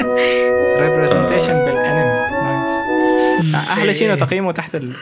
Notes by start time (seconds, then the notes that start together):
0.00 B3 F#4 D#5
0.58 C#4
1.14 B3 B4
1.46 F#5
1.73 D#4 G#5
2.28 C#4 E4 A5
2.84 B3 D#4 F#4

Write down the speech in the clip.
representation بالأنمي. nice أحلى شيء انه تقييمه تحت ال...